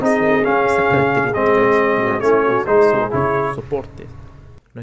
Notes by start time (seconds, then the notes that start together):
0.00 C4 D#4 G#4 D#5
0.43 C#4 F5
0.90 C#3
1.33 G#3 C4 D#5
2.00 F#4
2.20 A3 C#4 E4 C#5
2.45 F#4
2.65 G#3 D#4 G#4 C5
3.10 C#3 E4 C#5